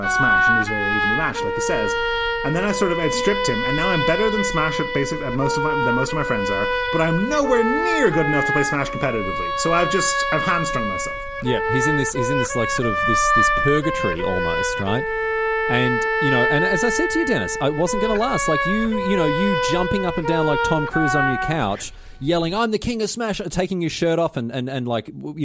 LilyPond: \new Staff \with { instrumentName = "oboe" } { \time 4/4 \tempo 4 = 89 fis'4 gis'4 ais'2 | b'1 | ais'4 b'2 a'4 | gis'4 cis''2.~ |
cis''4 a'4 b'8 cis''8 d''4~ | d''8 c''8 b'4 a'2~ | a'2~ a'8 b'8 cis''4 | b'2 ais'4 fis'4 | }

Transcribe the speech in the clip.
at Smash, and he was very evenly matched, like he says. And then I sort of outstripped him, and now I'm better than Smash at basic at most of my than most of my friends are, but I'm nowhere near good enough to play Smash competitively. So I've just I've hamstrung myself. Yeah, he's in this. He's in this like sort of this this purgatory almost, right? And you know, and as I said to you, Denis, it wasn't going to last. Like you, you know, you jumping up and down like Tom Cruise on your couch, yelling, "I'm the king of Smash!" taking your shirt off and and and like you